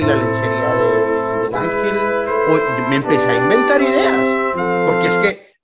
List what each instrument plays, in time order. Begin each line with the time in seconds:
0.00 tuba A2, trombone C4, horn E4, trumpet A4
0.75 tuba A3
1.50 tuba G#3, trombone E4, horn B4, trumpet B4
2.26 tuba A3, trumpet C5
2.65 horn A4
3.03 tuba B3, trombone D4, horn G4, trumpet D5
3.77 tuba C4, trombone C4, trumpet E5
4.53 tuba F3, horn A4, trumpet F5